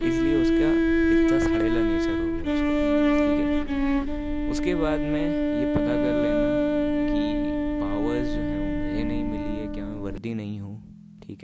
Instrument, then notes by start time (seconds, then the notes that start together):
viola
0.01 E4
2.44 D4
3.66 C#4
4.05 D4